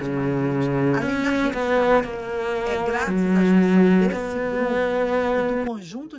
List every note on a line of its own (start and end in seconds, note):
0.00 1.01 C#3
1.01 1.53 C#4
1.53 2.03 B3
2.03 3.06 A#3
3.06 4.10 F#3
4.11 5.67 B3